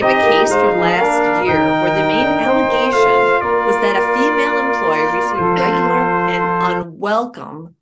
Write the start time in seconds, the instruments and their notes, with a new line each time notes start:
0.00 tuba C4, trombone D#4, saxophone G4, trumpet D#5
0.22 tuba A#3
0.48 tuba G#3, saxophone C5, trumpet F5
0.73 tuba F3, saxophone G#4
0.95 tuba A#3, trombone D4, saxophone A#4
1.45 tuba D#3, trombone D#4, trumpet G5
1.95 tuba D#4
2.21 tuba D4
2.43 tuba C4, saxophone C5
2.68 tuba A#3
2.92 tuba A3, trombone F4, trumpet F5
3.40 tuba A#3, saxophone A#4, trumpet D5
5.36 tuba F3, saxophone A4, trumpet C5